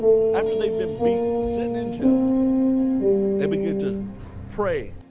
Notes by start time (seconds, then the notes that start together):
0.00 A3
0.99 A#3
2.02 C4
3.00 G3